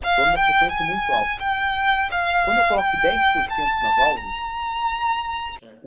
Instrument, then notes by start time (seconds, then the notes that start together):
violin
0.03 F5
0.36 G5
0.69 G#5
1.39 G5
2.11 F5
2.77 G5
3.49 A5
4.16 A#5